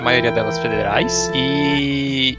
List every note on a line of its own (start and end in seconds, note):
0.00 0.91 E3
0.00 1.79 E4
0.00 0.88 A#4
0.00 0.91 G5
0.88 1.79 F3
0.88 1.78 A4
0.88 1.79 A5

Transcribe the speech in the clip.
maioria delas federais. E